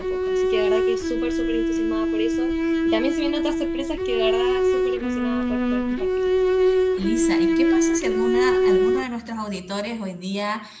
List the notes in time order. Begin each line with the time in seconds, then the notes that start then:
0.00 F#4
1.01 E4
3.97 F#4
5.01 B3
5.97 F#4
7.03 E4
8.00 F#4